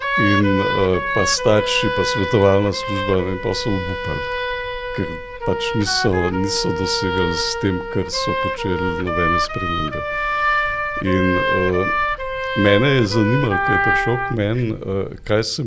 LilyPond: \new Staff \with { instrumentName = "oboe" } { \time 4/4 \tempo 4 = 133 cis''4 b'4 cis''4 b'4~ | b'2 c''4 b'4~ | b'1 | ais'4 fis'8 gis'8 ais'2~ |
ais'2 c''4 ais'4 | d''4 dis''4 d''2~ | d''8 c''4. d''4 c''4~ | c''4 b'4 g'2 | }